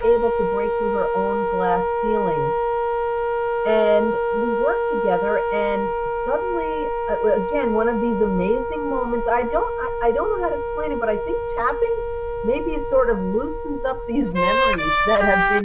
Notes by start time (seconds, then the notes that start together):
0.00 A#4
14.34 C5
14.77 D5
15.19 G4